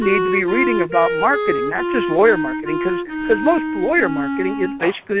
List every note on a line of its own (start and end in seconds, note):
0.00 0.43 F#4
0.44 0.88 F4
0.89 1.29 A#4
1.29 1.72 G#4
1.75 2.19 F4
2.19 2.63 D#4
2.63 3.06 F4
3.06 3.93 D#4
3.96 4.83 C#4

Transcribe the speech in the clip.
need to be reading about marketing, not just lawyer marketing, because most lawyer marketing is basically